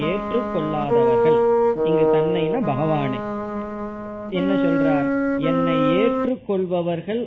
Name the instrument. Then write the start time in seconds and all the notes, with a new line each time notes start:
bassoon
0.00 G#3
0.87 A#3
1.75 D#3
2.60 G#3
4.32 C#4
5.41 C4